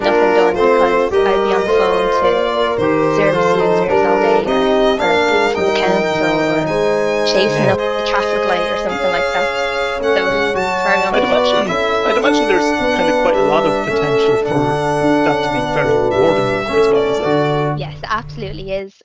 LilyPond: <<
  \new Staff \with { instrumentName = "violin" } { \time 4/4 \tempo 4 = 108 ais'4 c''4 dis''2 | d''4 c''2 ais'4 | dis''4 f''4 g''2 | gis''2 dis''2 |
f''2 fis''4 a''4 | d''4 e''4 fis''2 | e''2 fis''2~ | fis''4 e''4. d''4. | }
  \new Staff \with { instrumentName = "horn" } { \time 4/4 f'2 ais'4 c''4~ | c''8 ais'4. a'4 ais'8 a'8 | g'4 ais'2. | c''1 |
cis''1 | b'4 a'2 b'4~ | b'4 a'2. | b'2 a'2 | }
  \new Staff \with { instrumentName = "trombone" } { \time 4/4 d'4 c'4 g'4 f'4~ | f'4 g'4 f'8 dis'8 d'4 | dis'4 d'4 dis'2~ | dis'2 gis'2~ |
gis'2 cis'4 fis'4~ | fis'4 e'4 d'2~ | d'4 cis'4 d'2~ | d'2 cis'4 fis'4 | }
  \new Staff \with { instrumentName = "tuba" } { \time 4/4 ais4 a4 g4 a4 | ais4 dis4 f4 g4 | c'4 ais8 gis8 g8 f8 dis4 | gis1 |
cis'2 a8 gis8 fis4 | b4 cis'4 d'4 b4 | g4 a4 d4 d'8 cis'8 | b8 a8 g4 a4 d4 | }
>>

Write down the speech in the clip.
nothing done because I'd be on the phone to service users all day, or or people from the council, or chasing Yeah. up the traffic light or something like that. So it's very I'd imagine I'd imagine there's kind of quite a lot of potential for that to be very rewarding work as well, is there? Yes, it absolutely is.